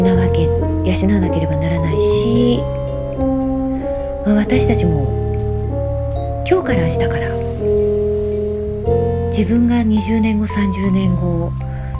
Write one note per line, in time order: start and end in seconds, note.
0.00 0.61 A#3
0.61 1.24 D#4
1.26 1.89 C#4
1.90 2.53 G#3
2.53 3.16 C#4
3.16 3.79 C4
3.80 4.44 C#4
4.44 5.69 G#3
5.69 6.63 C#4
6.64 6.93 B3
6.93 7.56 A#3
7.58 8.83 G#3
8.83 9.46 A#3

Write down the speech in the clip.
わけ養わなければならないし、まあ、私たちも今日から明日から 自分が20年後30年後